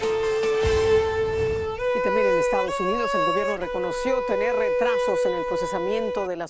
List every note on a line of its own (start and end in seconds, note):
0.00 1.78 A4
1.78 2.67 B4
2.67 3.57 C#5
3.61 6.27 B4